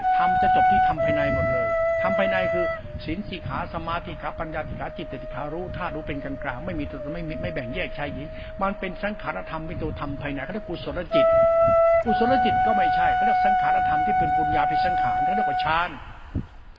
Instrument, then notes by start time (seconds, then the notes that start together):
flute
0.00 F#5
0.96 E5
2.77 D#5
11.10 E5
12.05 F#5